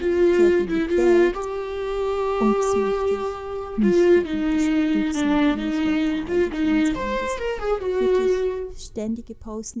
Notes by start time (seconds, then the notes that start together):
0.00 F4
0.68 E4
0.89 F4
1.34 G4
3.82 F4
4.24 D#4
5.14 D4
5.57 D#4
6.27 F4
6.52 D#4
6.94 C5
7.38 A#4
7.59 G#4
7.80 F#4